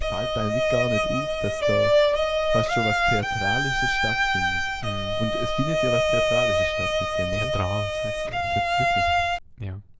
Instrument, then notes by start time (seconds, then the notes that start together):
violin
0.01 D#5
1.61 D5
2.15 D#5
2.68 F5
3.21 G5
4.82 D#5
8.32 F5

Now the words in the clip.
fällt einem wie gar nicht auf, dass da fast schon was Theatralisches stattfindet. Mhm. Und es findet ja was Theatralisches statt mit dem? Theatral, das heisst es. The wirklich? Ja.